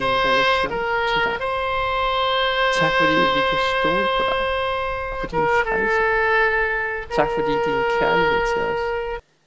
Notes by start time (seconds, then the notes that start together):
0.00 C5
0.70 A#4
1.39 C5
5.32 A#4
5.65 A4
7.10 A#4